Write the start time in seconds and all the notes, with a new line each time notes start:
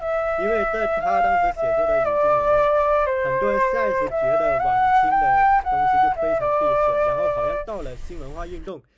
0.00 E5
1.00 F5
1.56 E5
2.04 D5
3.06 C5
4.10 E5
4.59 F#5
5.10 G5
5.63 F#5
6.15 E5
6.40 D5